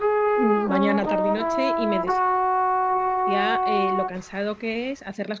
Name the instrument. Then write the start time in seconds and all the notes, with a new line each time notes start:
trombone
0.00 G#4
0.67 C#4
1.04 D#4
1.38 E4
2.06 F#4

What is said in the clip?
mm, mañana, tarde y noche, y me decía eh, lo cansado que es hacer las